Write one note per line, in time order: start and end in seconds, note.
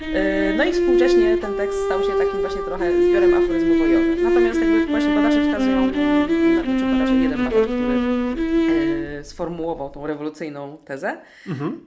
0.00 0.70 D#4
0.71 1.40 F4
1.41 2.79 G4
2.79 3.49 F4
3.49 4.16 E4
4.16 4.51 F4
4.53 4.87 E4
4.87 5.55 D4
5.55 5.90 C4
5.94 6.28 D4
6.28 6.62 E4
6.64 7.34 C4
7.34 7.51 B3
7.51 7.66 A3
7.66 8.36 B3
8.36 9.06 E4